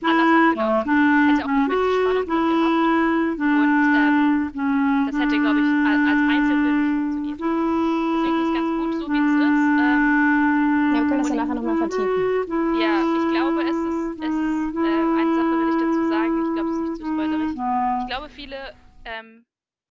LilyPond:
\new Staff \with { instrumentName = "clarinet" } { \time 4/4 \tempo 4 = 106 e'4 a8 d'4 cis'8 fis'4 | e'2 d'2 | cis'4 d'2.~ | d'4 e'2. |
d'1~ | d'8 e'8 fis'4 e'2~ | e'4 dis'4 e'2~ | e'2 dis'4 b4 | }